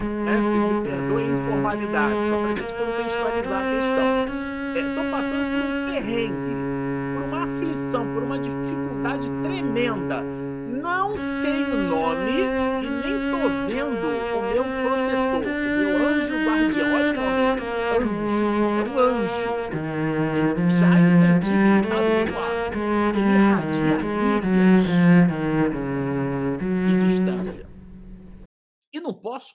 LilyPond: \new Staff \with { instrumentName = "cello" } { \time 4/4 \tempo 4 = 70 gis4 cis4 gis4 ais4 | c'4 cis'2 cis4~ | cis1~ | cis4 cis'4 c'4 cis'4 |
ais4 c'4 d'4 dis'8 d'8 | c'8 ais8 gis4 ais4 dis4 | f4 g8 a8 ais8 gis8 g8 dis8 | gis8 fis8 f8 dis8 cis4 fis4 | }